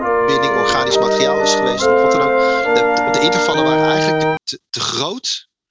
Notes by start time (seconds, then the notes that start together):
0.00 A#3 F4 A#4 D5
0.47 G#3
0.69 A#3
0.87 G3 D#4 D#5
1.38 D4
1.76 A3 C4 C5 F5
2.63 A#3 D4 A#4
3.51 D#3 D#4 G5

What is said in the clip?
binding organisch materiaal is geweest of wat dan ook. De, de intervallen waren eigenlijk te, te, te groot.